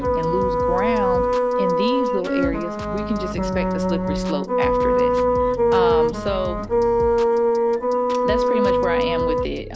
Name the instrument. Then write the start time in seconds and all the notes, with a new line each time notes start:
bassoon
0.00 B3
2.23 C#4
2.52 G#3
3.35 F#3
4.46 B3
5.56 A#3
6.11 G#3
6.68 A#3
7.79 B3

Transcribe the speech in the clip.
and lose ground in these little areas, we can just expect a slippery slope after this. Um, so, that's pretty much where I am with it.